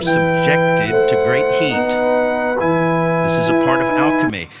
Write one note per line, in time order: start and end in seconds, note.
0.00 0.86 E3
0.00 1.69 E4
0.00 0.87 B4
0.00 0.86 G5
0.86 1.74 A3
0.86 1.72 C5
0.86 2.58 F#5
1.69 2.59 B3
1.69 2.55 D#4
1.69 4.29 B4
2.59 3.46 E3
2.59 4.30 E4
2.59 4.30 G#5
3.46 3.87 E4
3.87 4.30 D#4